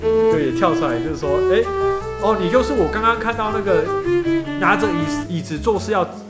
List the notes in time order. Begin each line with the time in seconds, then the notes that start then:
0.01 A3
0.39 E4
1.22 F#4
1.64 G4
2.00 A4
3.43 G4
3.67 A4
3.85 G4
4.04 F4
4.23 E4
4.45 D4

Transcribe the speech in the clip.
就也跳出来，就是说，哎、哦，你就是我刚刚看到那个拿着椅椅子做事要